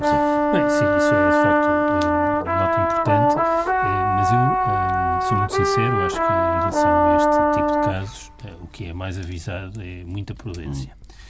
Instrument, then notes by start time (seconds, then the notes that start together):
trombone
0.00 D4
2.45 E4
3.06 D4
3.36 E4
3.66 F#4
5.52 G4
6.14 E4
6.72 D4